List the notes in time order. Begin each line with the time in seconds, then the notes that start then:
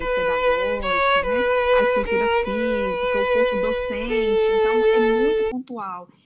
0.00 B4
0.82 C#5
1.22 B4
2.06 A#4
2.44 B4
4.09 A4